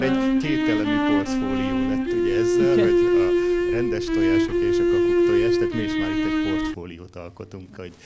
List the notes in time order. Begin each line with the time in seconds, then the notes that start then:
0.00 C4
0.43 D#4
0.84 D4
1.24 C4
2.06 F4
4.07 E4
4.50 F4
5.71 D#4